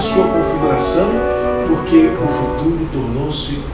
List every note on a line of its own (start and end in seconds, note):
0.00 0.55 A3
0.00 1.37 C#4
0.00 0.27 A4
0.00 0.56 E5
0.30 0.56 G4
0.56 1.09 A#3
0.56 2.71 F#4
0.56 0.82 F#5
0.82 1.09 E5
1.11 1.62 B3
1.11 1.64 D5
1.37 1.90 B3
1.62 2.16 F#3
1.62 2.15 C#5
1.91 2.17 A#3
2.15 2.70 B2
2.15 2.72 D4
2.15 2.68 B4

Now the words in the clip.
sua configuração porque o futuro tornou-se